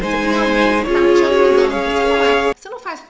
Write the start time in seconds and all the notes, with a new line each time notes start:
0.00 G#3 D#4 C5 G#5
0.83 C#4 F4 G#4 C#5
1.28 F#4
1.70 G#4 C#5 F5